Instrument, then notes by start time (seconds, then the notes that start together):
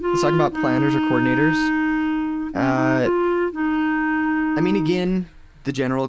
clarinet
0.00 F4
0.50 D#4
2.52 C#4
2.73 D#4
3.02 F4
3.52 D#4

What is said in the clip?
Let's talk about planners or coordinators. Uh, I mean, again, the general